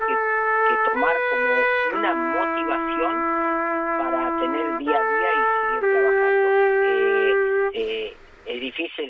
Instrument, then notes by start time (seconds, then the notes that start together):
trumpet
0.00 A4
0.95 B4
1.93 E4
4.86 A4
5.82 G4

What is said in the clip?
que, tomar como una motivación para tener día a día y seguir trabajando. Eh, eh, es difícil